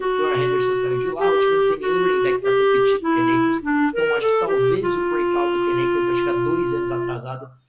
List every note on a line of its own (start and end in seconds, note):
0.00 1.17 F#4
1.18 1.78 G4
1.79 2.39 F#4
2.41 3.00 G4
3.00 3.60 E4
3.62 3.92 D4
3.92 4.21 A#4
4.21 4.47 A4
4.47 4.77 G4
4.81 7.18 F4